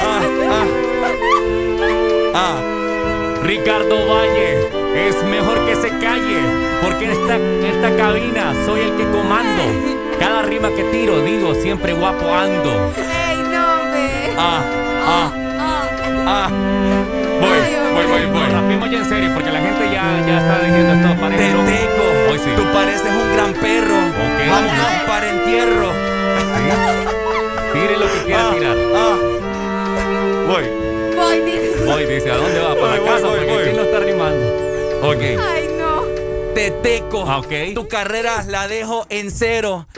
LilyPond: <<
  \new Staff \with { instrumentName = "violin" } { \time 4/4 \tempo 4 = 51 c''4. d''8 e''4 c''4 | d''4 e''4 d''2 | c''2 d''4 e''4 | f''4 e''4 d''2 |
e''8 f''8 g''4 f''4 g''4 | a''8 g''8 f''4 e''8 f''8 e''4 | d''4 e''4 cis''4 d''4~ | d''1 | }
  \new Staff \with { instrumentName = "violin" } { \time 4/4 g'4 a'4 b'4 a'4 | g'8 f'8 e'4 a'4 e'4~ | e'4 a'4 g'2~ | g'1~ |
g'4 c''4 b'8 c''8 d''8 b'8 | e''4. d''4. cis''4 | d''4 ais'4 a'2~ | a'1 | }
  \new Staff \with { instrumentName = "viola" } { \time 4/4 e'4 f'4 e'2 | d'4 c'2 b4 | c'8 d'8 e'4 d'4 c'4 | d'4 c'4 b8 c'8 d'8 b8 |
c'8 d'8 e'4 d'8 a'8 d'8 g'8 | e'8 d'16 cis'16 d'8 f'8 ais'8 a'4 g'8 | f'4 g'4 e'4 fis'4~ | fis'1 | }
  \new Staff \with { instrumentName = "cello" } { \time 4/4 c'8 b8 a4 gis4 a4 | b4 c'4 fis4 gis4 | a2 b4 c'4 | b4 c'4 g8 a8 b8 g8 |
c'4 e8 f8 g8 a8 b8 e'8 | cis'8 a8 d'8 ais8 g4 a4 | ais4 g4 a4 d4~ | d1 | }
>>